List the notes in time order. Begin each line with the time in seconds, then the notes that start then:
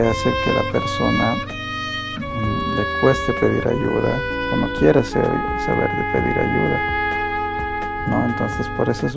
0.02 C5
0.73 C#5
1.46 D#5
2.20 C#5
3.68 B4
5.11 G#4